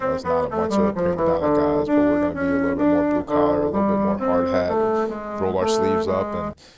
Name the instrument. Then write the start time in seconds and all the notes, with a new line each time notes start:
bassoon
0.00 C4
0.24 B3
0.51 A3
0.68 G3
0.95 F3
1.16 E3
1.39 D3
1.86 D4
2.34 C#4
2.76 D4
3.27 D3
3.72 G3
4.18 C4
4.67 A3
5.08 G#3
5.60 A3
6.05 G#3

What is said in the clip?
Uh, it's not a bunch of prima donna guys, but we're going to be a little bit more blue collar, a little bit more hard hat, roll our sleeves up, and